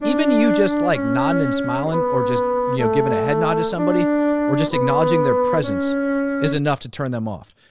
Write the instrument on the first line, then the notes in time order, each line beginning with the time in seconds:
bassoon
0.00 D4
0.92 C#4
1.91 B3
2.77 A3
3.77 D4
4.70 B3
5.61 C#4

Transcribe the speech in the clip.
Even you just like nodding and smiling or just, you know, giving a head nod to somebody or just acknowledging their presence is enough to turn them off